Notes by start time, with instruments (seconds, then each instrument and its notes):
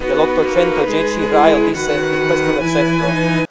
0.00 cello B3, viola D#4, violin F#4 B4
0.44 cello A#3
0.86 cello G#3, violin G#4
1.31 viola E4
1.73 cello D#3, viola F#4, violin B4 F#5
2.59 cello E3, viola E4, violin G#5
3.07 viola D#4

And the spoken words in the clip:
dell'Ottocento, J.C. Ryle, disse di questo versetto,